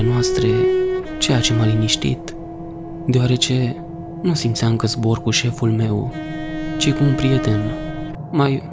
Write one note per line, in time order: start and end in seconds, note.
0.00 1.02 F#4
1.04 2.06 D#4
2.06 6.10 E4
6.10 8.13 D#4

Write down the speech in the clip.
noastre ceea ce m-a liniștit, deoarece nu simțeam că zbor cu șeful meu, ci cu un prieten, mai